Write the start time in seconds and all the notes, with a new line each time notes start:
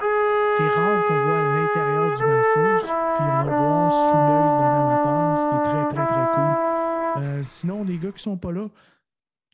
0.00 G#4
2.19 A4
2.83 E4
3.46 D4
5.95 E4